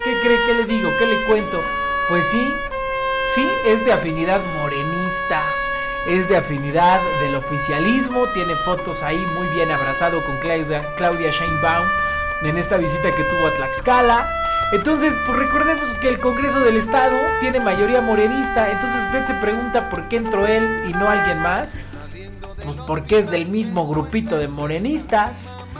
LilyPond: \new Staff \with { instrumentName = "oboe" } { \time 4/4 \tempo 4 = 89 ais'4 c''4 cis''2 | c''2 cis''2~ | cis''2 c''4 cis''4 | dis''4 cis''2. |
d''2. c''4~ | c''8 d''8 e''4 d''2 | cis''4 a'4 g'2~ | g'2 a'4 g'4 | }